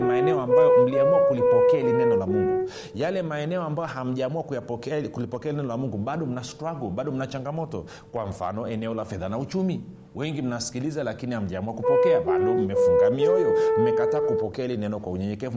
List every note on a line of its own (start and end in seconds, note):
0.00 0.45 F#4
0.47 0.90 B4
0.90 1.35 C#5
1.36 1.81 B4
1.81 2.26 A#4
2.27 2.72 F#4
2.72 11.81 A4
11.82 12.25 B4
12.25 12.71 F#4
12.73 13.18 B4
13.18 14.54 A4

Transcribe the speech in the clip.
maeneo ambayo mliamua kulipokea ili neno la mungu. Yale maeneo ambayo hamjaamua kulipokea neno la mungu bado mna struggle bado mna changamoto. Kwa mfano eneo la fedha na uchumi. Wengi mnasikiliza lakini hamjaamua kupokea. Bado mmefunga mioyo. Mmekataa kupokea ili neno kwa unyenyekevu